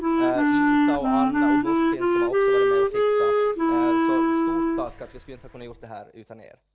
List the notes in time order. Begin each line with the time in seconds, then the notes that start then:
0.00 E4
0.33 D4
0.99 C4
1.30 D4
1.62 E4
1.98 F4
2.30 G4
2.90 G#4
3.55 E4